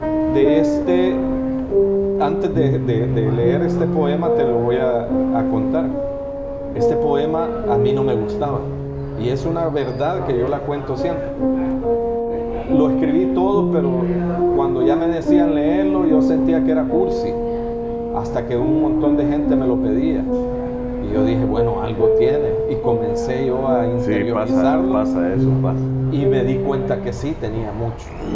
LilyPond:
\new Staff \with { instrumentName = "tuba" } { \time 4/4 \tempo 4 = 71 dis'8 d'8 c'4 g4 c4 | f4 ais4 c'4 cis'4 | ais4 gis4 cis2~ | cis4 cis'8 c'8 ais4 c'4 |
f4 f'8 e'8 d'4 c'4 | ais2 dis'8 d'8 c'4 | b4 c'8 ais8 a4 ais4 | b4 c'4 c4 g4 | }